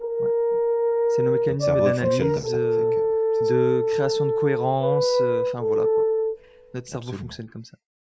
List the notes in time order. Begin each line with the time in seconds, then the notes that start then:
0.00 A#4
1.59 D5
2.01 C5
2.20 A#4
2.43 A4
4.79 B4
5.59 A4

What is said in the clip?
ouais. C'est nos mécanismes d'analyse, euh, de création de cohérence. euh, Enfin voilà quoi. Notre cerveau Absolument. fonctionne comme ça.